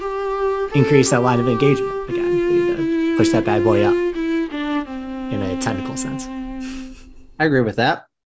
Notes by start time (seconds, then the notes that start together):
0.00 G4
0.71 A4
1.05 G4
2.09 F4
2.76 E4
3.44 F4
4.14 E4
4.50 D4
4.85 C4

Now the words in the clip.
increase that line of engagement again. They need to push that bad boy up in a technical sense. I agree with that.